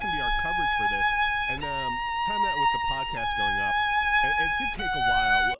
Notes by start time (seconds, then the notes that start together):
0.00 G#5
1.60 A#5
3.16 G#5
4.78 F#5